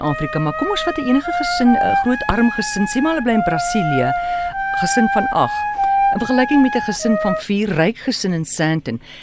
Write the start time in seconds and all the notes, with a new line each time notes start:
0.01 D#5
1.22 F5
1.64 G5
2.03 G#5
3.30 F5
4.52 G5
5.35 G#5
5.76 G5
6.15 G#5
6.99 D#5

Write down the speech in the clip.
Afrika, maar kom ons vat 'n enige gesin, 'n groot arm gesin, sê maar hulle bly in Brasilië, gesin van 8. In vergelyking met 'n gesin van 4 ryk gesin in Sandton.